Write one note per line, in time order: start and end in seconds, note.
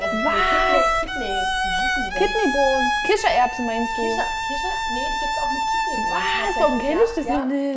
0.00 1.05 E5
1.07 2.10 F#5
2.10 3.15 G#5
3.16 7.37 A5